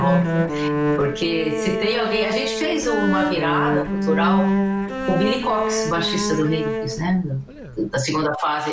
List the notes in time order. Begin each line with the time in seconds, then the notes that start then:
0.00 F3
0.25 E3
0.48 D3
1.01 A3
2.85 D4
3.33 D3
3.86 G3
4.89 C4
5.42 A3
5.94 G#3
6.44 A3